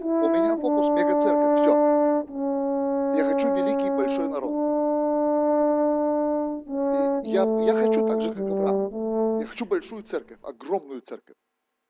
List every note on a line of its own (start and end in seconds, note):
0.00 0.57 E4
0.57 2.26 D4
2.27 4.39 C#4
4.43 6.66 D4
6.66 7.22 C#4
7.22 8.35 A3
8.35 8.90 G3
8.90 9.47 A3